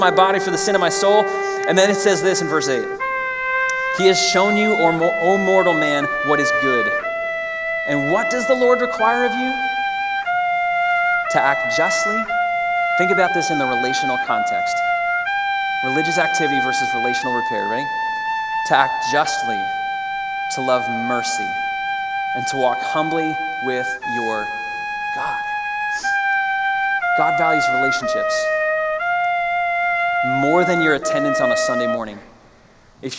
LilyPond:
\new Staff \with { instrumentName = "trumpet" } { \time 4/4 \tempo 4 = 60 g'2. c''4 | f''4 e''4 d''4 e''4~ | e''4 g''4~ g''16 f''4 e''8.~ | e''16 f''4 g''4 f''4 g''8.~ |
g''4~ g''16 a''2 g''8.~ | g''1 | gis''2 g''4 f''4 | dis''4 f''2 dis''4 | }